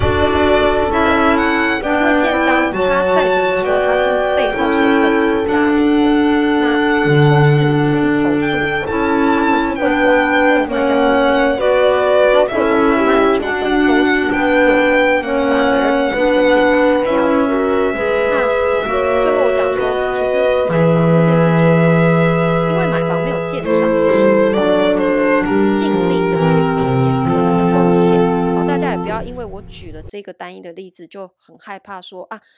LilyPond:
<<
  \new Staff \with { instrumentName = "violin" } { \time 4/4 \tempo 4 = 66 d''4 e''8 fis''8 g''4 a''4 | g''2 fis''2~ | fis''4~ fis''16 g''8 a''4 g''4 fis''16~ | fis''8. d''4 e''4 fis''4 g''16~ |
g''8. fis''2 e''4~ e''16~ | e''4.~ e''16 dis''4 e''4~ e''16~ | e''2 c''4 d''8 c''8 | ais'2 a'2 | }
  \new Staff \with { instrumentName = "horn" } { \time 4/4 a'2 d''4 cis''4 | d''4 a'2.~ | a'2~ a'8. b'4 cis''16~ | cis''8. b'4 a'8 g'8 fis'4 b'16~ |
b'8. cis''4 b'4. ais'8 b'16~ | b'8. cis''4 b'2~ b'16~ | b'2 a'2 | g'2 f'2 | }
  \new Staff \with { instrumentName = "clarinet" } { \time 4/4 fis'4 e'4 d'8 e'8 fis'4~ | fis'4 e'4 d'2~ | d'4.~ d'16 e'4 d'4 cis'16~ | cis'8. fis'4 e'4 d'4~ d'16~ |
d'8. cis'4 d'4 e'8 fis'8 gis'16~ | gis'8. fis'2 gis'4~ gis'16~ | gis'2 e'4 d'4~ | d'4 c'2. | }
  \new Staff \with { instrumentName = "double bass" } { \time 4/4 d'4 cis'4 b4 fis4 | b4 cis'4 d'4.~ d'16 d16~ | d8. d'4 cis'4 b4 ais16~ | ais8. b4 cis'4 d'4 b16~ |
b8. ais4 b4 cis'4 gis16~ | gis8. ais4 b4 e4~ e16~ | e2 a8 g8 fis4 | g8 f8 e8 c8 f2 | }
>>